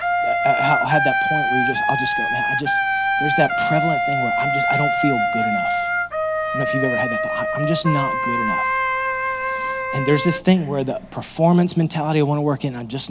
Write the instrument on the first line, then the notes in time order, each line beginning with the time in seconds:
trumpet
0.00 F5
0.89 G5
1.73 G#5
2.64 G5
3.49 F5
6.11 D#5
7.84 C5